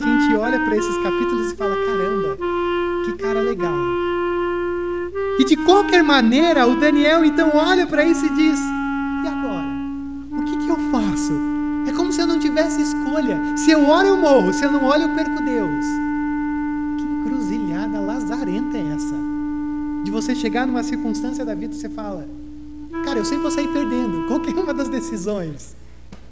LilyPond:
\new Staff \with { instrumentName = "clarinet" } { \time 4/4 \tempo 4 = 76 d'8 dis'8 f'4 g'4 f'4 | g'8 f'2 g'8 dis'4 | e'4 d'4 cis'2~ | cis'4 d'2.~ |
d'1~ | d'1~ | d'1~ | d'4 e'2. | }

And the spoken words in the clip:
gente olha para esses capítulos e fala: caramba, que cara legal. E de qualquer maneira, o Daniel então olha para isso e diz: e agora? O que, que eu faço? É como se eu não tivesse escolha. Se eu oro, eu morro. Se eu não olho, eu perco Deus. Que encruzilhada lazarenta é essa? De você chegar numa circunstância da vida e você fala: Cara, eu sempre vou sair perdendo, qualquer uma das decisões.